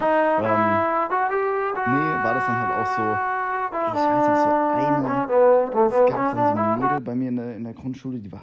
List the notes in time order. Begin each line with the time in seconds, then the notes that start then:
0.00 D#4
0.44 E4
1.10 F#4
1.30 G4
1.75 F#4
3.72 E4
3.93 D4
5.07 C#4
5.28 B3
5.73 A3
5.90 B3
6.15 C#4
6.35 D4
6.56 E4
6.81 F#4